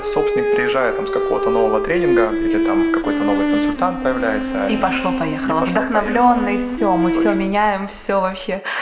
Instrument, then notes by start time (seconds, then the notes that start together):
viola
0.00 G#4
0.78 G4
1.91 F4
2.29 E4
3.03 D4
3.75 C4
6.05 B3
6.77 E4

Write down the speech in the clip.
Собственник приезжает там, с какого-то нового тренинга или там какой-то новый консультант появляется. И, пошло-поехало. Вдохновленный, все, мы Точно. все меняем, все вообще.